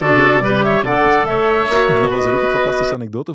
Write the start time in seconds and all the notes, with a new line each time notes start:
0.00 D4 F#4 A4 D5
0.40 G3 G4 B4
0.62 C#5 E5
0.83 D3 A4 D5 F#5
1.25 A3 C#5 E5
1.68 A#3 F#4
2.09 B3 B4 D#5